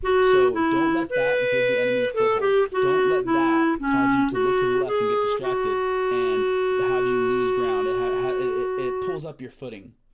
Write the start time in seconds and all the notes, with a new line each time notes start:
0.02 F#4
0.52 E4
1.09 B4
2.14 A4
2.40 G4
2.71 F#4
3.23 E4
3.78 C#4
4.31 F#4
4.85 G#4
5.41 F#4